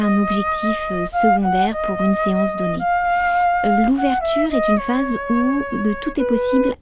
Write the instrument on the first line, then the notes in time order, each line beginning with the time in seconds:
flute
0.00 D#5
1.11 F5
1.41 F#5
1.70 D#5
2.79 F5
3.96 F#5
4.20 E5
4.50 D#5
4.76 C#5
6.17 B4